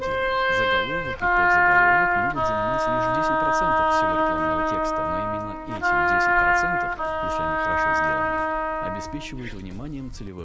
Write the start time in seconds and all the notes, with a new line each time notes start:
0.00 C5
1.20 F4
2.33 D#4
5.80 F4
6.97 D#4